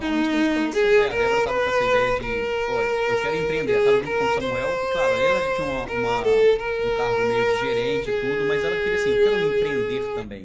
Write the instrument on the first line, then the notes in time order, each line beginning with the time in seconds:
violin
0.00 D#4
0.73 G#4
1.10 A#4
1.46 B4
2.22 A#4
3.66 G#4
4.05 A#4
4.39 C5
5.88 A#4
6.24 A4
6.59 A#4
8.05 G#4